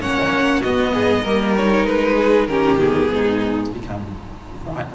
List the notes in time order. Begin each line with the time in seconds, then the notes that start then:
0.00 A#3 C#4 C#5 F#5
0.60 B3 F#4 D#5
0.93 G#4
1.22 G3 A#3 A#4
1.56 D#4 C#5
1.85 G#3 B4
2.16 G#4
2.46 D#3 C#4 G4 A#4
2.78 B3 G#4
3.10 G#2 D#4